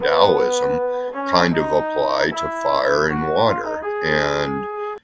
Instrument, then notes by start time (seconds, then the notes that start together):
trombone
0.00 B3
1.12 C#4
1.51 D#4
2.31 E4
3.09 F#4
3.47 F4
3.64 D#4
3.82 G#4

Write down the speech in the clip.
Taoism kind of apply to fire and water. And